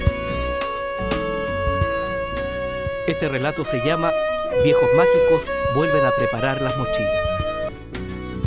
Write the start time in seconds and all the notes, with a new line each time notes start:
0.00 C#5
3.64 D#5
4.52 B4
5.45 C#5
6.37 D#5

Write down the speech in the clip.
Este relato se llama Viejos mágicos vuelven a preparar las mochilas.